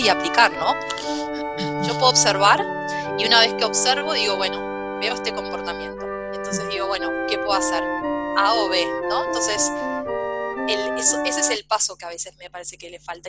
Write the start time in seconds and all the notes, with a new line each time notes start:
0.00 D4 F#4 A4 D5
0.50 C#4 E4 E5
1.00 D4 F#5
1.53 D3
2.55 F#3 A5
3.02 G3 B4 G5
5.97 G4 D5
6.49 G4
6.74 F4
6.96 E4 C5 G5
7.48 D#4 F4 A5
8.00 D4 D5 A#5
8.50 E4 G4 C5
8.99 F4 A5
9.27 E4
9.53 D4 D5
9.79 C4
10.04 A#3 G4 A#5
10.55 C4 D#5 A5
11.05 D4 F#4 D5